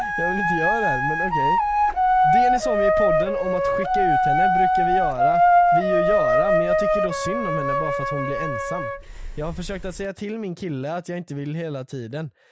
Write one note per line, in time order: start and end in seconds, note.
0.00 1.29 G#5
1.30 1.59 A#5
1.59 1.91 G#5
1.94 2.58 F#5
2.60 3.24 D#5
3.24 3.84 C#5
3.84 5.13 F#5
5.16 5.80 F5
5.80 7.08 D#5
7.08 9.02 C#5